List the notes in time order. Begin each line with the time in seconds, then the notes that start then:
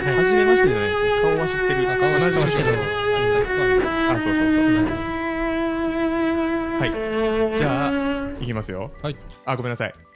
0.00 F#4
0.67 G#4
1.36 F#4
2.43 G#4
2.61 A4
2.74 G#4
3.44 F#4
3.84 E4
4.14 D#4
4.88 E4
6.93 A3
7.65 C#4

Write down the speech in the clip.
はい。初めましてではないですね。顔は知ってる。あ顔は知ってますけどあうん。あいつかみたいな。あそうそうそうそうそう。はいはい。はい。じゃあいきますよ。はい。あごめんなさい。